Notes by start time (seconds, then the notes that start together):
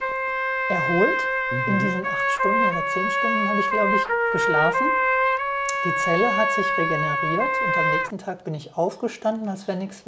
0.00 C5
2.03 C#5
2.38 C5
2.71 C#5
3.70 C5
4.08 A#4
4.73 C5
5.37 C#5
7.39 C5